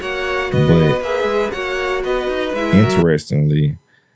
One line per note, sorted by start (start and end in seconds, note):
0.00 0.52 A#3
0.00 1.02 F#4
0.00 0.51 C#5
0.00 0.51 F#5
0.51 1.01 B3
0.51 1.52 B4
0.51 1.02 D#5
1.01 1.23 A#3
1.01 1.52 G#4
1.01 1.51 E5
1.23 1.48 G#3
1.51 2.03 A#3
1.51 2.53 F#4
1.51 2.03 C#5
1.51 2.02 F#5
2.03 2.27 B3
2.03 2.80 B4
2.03 2.54 D#5
2.27 2.53 D#4
2.53 2.78 G#3
2.53 2.79 E4
2.53 3.03 E5
2.79 3.03 F#3
2.79 3.03 F#4
2.79 3.03 A#4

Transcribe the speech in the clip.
but interestingly